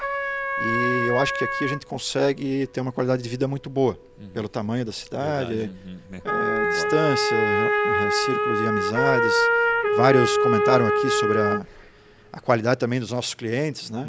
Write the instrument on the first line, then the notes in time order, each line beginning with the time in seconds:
trumpet
0.00 C#5
1.79 B4
6.26 G#4
8.95 A#4
9.83 G#4